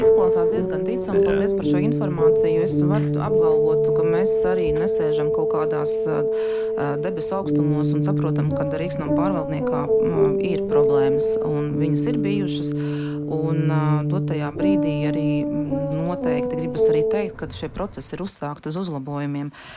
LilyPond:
\new Staff \with { instrumentName = "tuba" } { \time 4/4 \tempo 4 = 111 a4 fis4 g4 d4 | a4 d4 a2~ | a1~ | a4.~ a16 d2 cis'16~ |
cis'8. d'8 cis'8 b8 a8 g4 a16~ | a4.~ a16 d2~ d16~ | d2. d'4~ | d'4 cis'4 b4 a4 | }